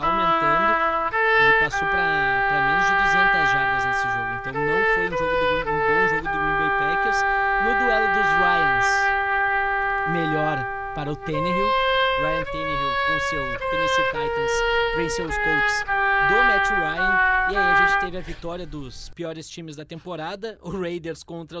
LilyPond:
\new Staff \with { instrumentName = "oboe" } { \time 4/4 \tempo 4 = 106 e'2 a'4 g'4~ | g'1 | a'4 b'4 a'4 g'4~ | g'1~ |
g'1 | c''2 cis''2 | c''4 ais'2 gis'4 | g'2 fis'4 g'4 | }